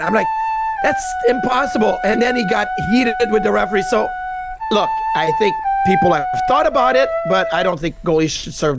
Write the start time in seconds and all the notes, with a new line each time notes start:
0.00 A5
0.77 G5
1.01 F#5
4.59 A5
5.63 G5
6.14 F#5
6.70 E5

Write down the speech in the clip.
I'm like, that's impossible. And then he got heated with the referee. So, look, I think people have thought about it, but I don't think goalies should serve